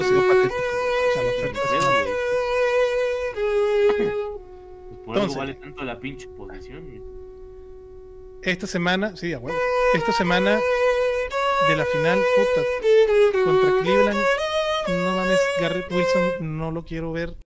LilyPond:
\new Staff \with { instrumentName = "violin" } { \time 4/4 \tempo 4 = 117 fis'4 b'2 cis''4 | b'2~ b'8 gis'4.~ | gis'8 fis'2.~ fis'8~ | fis'1~ |
fis'2~ fis'8 b'4 ais'8 | b'2 cis''4 b'4~ | b'4 a'8 gis'8 fis'4 b'8 cis''8 | dis''4 cis''2 c''4 | }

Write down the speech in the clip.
ha sido patético, güey. ah, O sea, la pues, oferta es güey, sí. Pues por Entonces- algo vale tanto la pinche posición, güey. Esta semana, sí, a huevo. Esta semana de la final, puta, contra Cleveland, no mames, Garrett Wilson no lo quiero ver